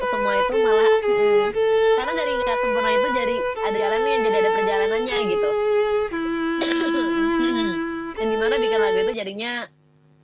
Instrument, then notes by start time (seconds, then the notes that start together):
violin
0.00 B4
0.51 A4
1.02 G#4
1.53 A4
2.02 B4
3.55 A4
5.10 G#4
6.11 E4
8.15 A4